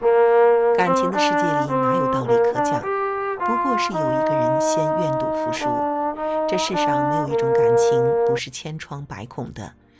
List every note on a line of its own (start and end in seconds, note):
0.01 0.84 A#3
0.84 1.12 C4
1.13 1.68 D4
1.68 2.24 C4
2.26 2.54 A#3
2.54 2.82 D4
2.82 3.38 G4
3.39 3.92 F4
3.92 5.59 D#4
5.59 6.15 D4
6.15 6.71 D#4
6.72 7.28 D4
7.28 8.39 A#3